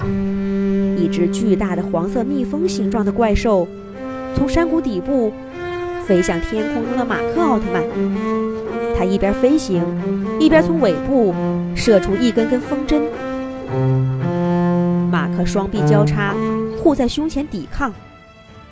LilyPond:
\new Staff \with { instrumentName = "double bass" } { \time 4/4 \tempo 4 = 114 g1~ | g2.~ g8 c'8~ | c'2~ c'8 f'4 e'8~ | e'8 d'8 c'8 ais8 a8 ais8 g8 a8~ |
a8 ais4 c'4 f8 g8 a8 | f8 c'4 f4 f'8 e'8 d'8 | c'8 ais8 c'4 c4 f4~ | f2 d4 a4 | }